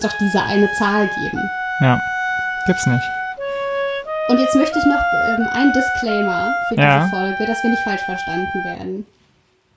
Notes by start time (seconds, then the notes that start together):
0.00 G#5
1.34 F#5
3.36 C#5
4.04 D#5
4.72 F5
5.38 F#5
6.06 F5
6.77 G5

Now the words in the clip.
doch diese eine Zahl geben. Ja, gibt's nicht. Und jetzt möchte ich noch ähm, ein Disclaimer für diese ja. Folge, dass wir nicht falsch verstanden werden.